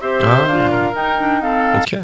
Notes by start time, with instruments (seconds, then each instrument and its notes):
0.00 bassoon C4, clarinet G4, oboe C5, flute E5
0.46 bassoon D4, clarinet F4, flute F5
0.71 oboe A#4
0.93 bassoon D#4, clarinet D#4, flute G5
1.18 clarinet D4
1.41 clarinet C4, oboe A4, flute F5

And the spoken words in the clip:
Ah, Eh, Okej.